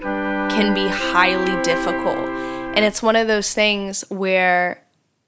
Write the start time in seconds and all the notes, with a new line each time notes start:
0.00 G3 D4 G4 B4
0.98 C3 E4 C5